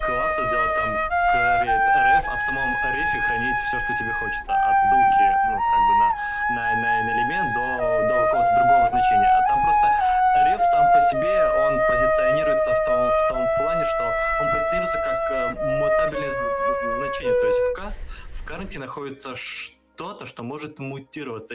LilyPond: \new Staff \with { instrumentName = "flute" } { \time 4/4 \tempo 4 = 108 dis''2 f''4 g''4 | gis''1 | g''2 ais''4 gis''4~ | gis''2 dis''4 f''4 |
fis''4 gis''4 fis''4 f''4 | dis''1 | e''1 | dis''4 cis''2 b'4 | }